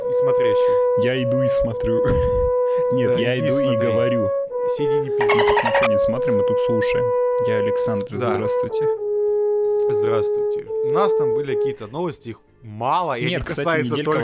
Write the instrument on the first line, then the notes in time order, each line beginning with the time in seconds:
horn
0.00 B4
1.13 C#5
1.69 B4
3.35 C#5
4.49 B4
4.77 A4
5.04 G#4
5.62 C#5
6.13 B4
8.14 F#4
8.40 B4
8.70 A4
8.96 G#4
10.66 A4
11.47 G#4